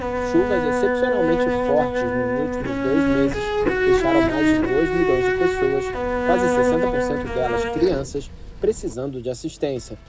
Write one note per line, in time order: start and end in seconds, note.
0.00 2.64 B3
2.66 3.31 C#4
3.32 3.65 G#4
3.68 3.99 F#4
3.99 4.29 E4
4.29 4.62 D#4
4.65 5.94 F#4
5.94 7.25 B3
7.25 7.91 A#3